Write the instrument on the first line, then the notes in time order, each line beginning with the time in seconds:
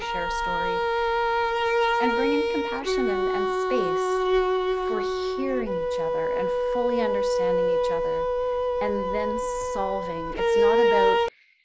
violin
0.00 A#4
2.85 F#4
5.65 B4
10.36 A#4